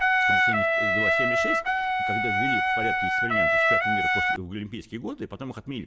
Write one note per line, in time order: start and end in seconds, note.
0.00 0.53 F#5
0.53 1.63 E5
1.65 3.30 F#5
3.30 3.81 E5
3.81 4.36 F#5